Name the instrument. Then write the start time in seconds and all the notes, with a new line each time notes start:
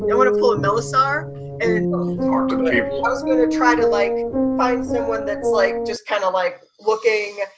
tuba
0.00 G#3
0.56 C#3
1.63 F3
2.18 C4
2.72 C#4
3.22 D#4
3.78 A#3
4.32 C4
4.87 C#4
5.42 A#3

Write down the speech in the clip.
I want to pull a Melisar and Talk to the people. I was going to try to like find someone that's like just kind of like looking